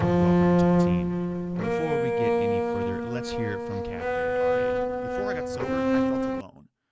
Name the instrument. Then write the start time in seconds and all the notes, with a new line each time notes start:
double bass
0.00 F3
1.62 A#3
4.00 B3
5.62 C4